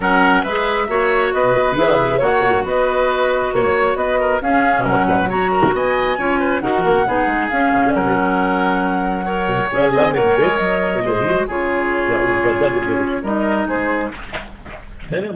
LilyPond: <<
  \new Staff \with { instrumentName = "flute" } { \time 4/4 \tempo 4 = 136 fis''4 e''2 dis''4 | e''4 fis''4 dis''2 | cis''4 dis''4 f''4 fis''4 | ais''4 gis''2 fis''4~ |
fis''4 f''4 fis''2~ | fis''2 gis''4 fis''8 gis''8 | dis''2 cis''2~ | cis''2 dis''4 c''4 | }
  \new Staff \with { instrumentName = "oboe" } { \time 4/4 ais'4 b'4 cis''4 b'4~ | b'4 cis''4 b'2 | cis''4 b'8 ais'8 gis'4 ais'8 b'8 | cis''8 ais'8 dis''4 cis''8 b'8 ais'4 |
gis'2 ais'2~ | ais'4 cis''4. dis''8 cis''4~ | cis''4 c''4 gis'2~ | gis'2 ais'4 gis'4 | }
  \new Staff \with { instrumentName = "clarinet" } { \time 4/4 cis'4 gis'4 fis'2 | gis'4 fis'2.~ | fis'2 cis'2 | fis'2 f'4 fis'4 |
dis'4 cis'2.~ | cis'4 ais'4 gis'4 ais'4~ | ais'4 gis'8 fis'8 f'2~ | f'2 dis'2 | }
  \new Staff \with { instrumentName = "bassoon" } { \time 4/4 fis4 gis4 ais4 b4 | e4 ais4 b2 | ais4 b4 cis'4 fis4~ | fis4 b4 cis'4 dis'8 ais8 |
b8 gis8 cis'8 cis8 fis2~ | fis2 cis'8 c'8 ais8 gis8 | fis4 gis4 cis2~ | cis4 cis'4 g4 gis4 | }
>>